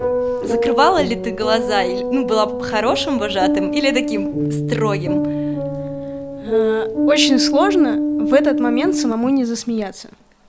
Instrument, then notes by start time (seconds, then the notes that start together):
tuba
0.00 B3
0.48 A#3
0.97 F#3
1.40 B3
2.88 C#4
3.39 D4
4.32 D3
5.05 D4
5.53 C#4
6.47 A3
6.94 D4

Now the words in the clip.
Закрывала ли ты глаза? Ну, была хорошим вожатым или таким строгим? Э, очень сложно в этот момент самому не засмеяться.